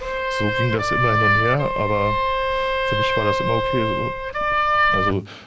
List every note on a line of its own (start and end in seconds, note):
0.00 0.78 C5
0.78 1.57 D5
1.58 4.33 C5
4.33 5.12 D5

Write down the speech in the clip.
so ging das immer hin und her. Aber für mich war das immer okay. So. Also